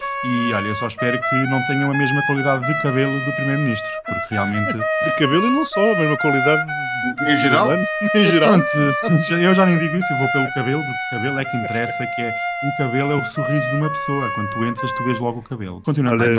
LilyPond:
\new Staff \with { instrumentName = "trumpet" } { \time 4/4 \tempo 4 = 126 cis''2 dis''8 e''8 fis''4 | gis''4 fis''8 e''8 dis''2~ | dis''8 e''8 fis''8 e''8 dis''4 cis''4 | dis''4 f''4 fis''4 f''4 |
dis''2 d''4 dis''4~ | dis''4 f''4 fis''2 | f''1 | dis''4 cis''2 c''4 | }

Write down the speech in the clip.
E olha, eu só espero que não tenham a mesma qualidade de cabelo do Primeiro-Ministro, porque realmente. De cabelo e não só, a mesma qualidade Em geral? em geral. Já- eu já nem digo isso, eu vou pelo cabelo, porque o cabelo é que interessa, que é o cabelo é o sorriso de uma pessoa. Quando tu entras, tu vês logo o cabelo. Continua Olha,